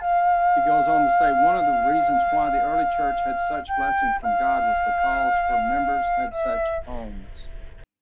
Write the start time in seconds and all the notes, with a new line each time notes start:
0.00 F5
3.67 G5
4.22 F5
6.31 E5